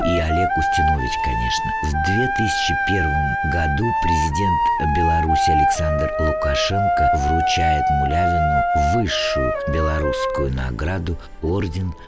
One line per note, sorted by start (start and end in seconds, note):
0.00 0.24 E5
0.27 0.48 F5
0.48 0.96 G5
0.97 1.92 A5
1.92 3.81 G5
3.81 4.28 A5
4.31 4.78 A#5
4.78 5.26 G#5
5.27 5.74 G5
5.74 6.69 D#5
6.70 7.16 F5
7.16 8.08 F#5
8.08 9.04 F5
9.08 9.55 D#5
9.55 10.02 C#5
10.02 10.49 C5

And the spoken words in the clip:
и Олег Устинович, конечно. В 2001 году президент Беларуси Александр Лукашенко вручает Мулявину высшую белорусскую награду Орден